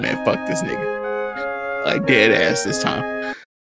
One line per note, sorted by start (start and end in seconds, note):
0.00 0.69 C4
0.00 0.67 D#4
0.00 0.67 D#5
0.00 1.01 G#5
0.67 1.35 G#3
0.67 2.00 G#4
0.67 1.35 C5
1.02 1.34 F#5
1.34 2.02 C#4
1.34 2.65 C#5
1.34 2.00 F5
2.02 2.35 C4
2.02 2.67 A#4
2.02 2.68 G5
2.35 2.68 A#3
2.65 3.33 C4
2.65 3.33 G#4
2.65 3.32 D#5
2.65 3.33 G#5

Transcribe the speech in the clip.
man, fuck this nigga. Like dead ass this time.